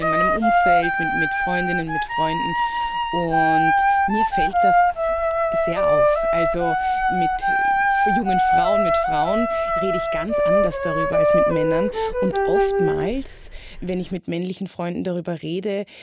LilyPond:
\new Staff \with { instrumentName = "flute" } { \time 4/4 \tempo 4 = 146 dis''4 f''4 g''2~ | g''8 gis''8 ais''2. | g''2 a''8 g''8 f''4 | e''2 d''4 e''4 |
fis''2 g''2 | fis''4 e''4 fis''8 e''4.~ | e''4 d''4 cis''4 d''4 | b'4 a'8 b'8 g'2 | }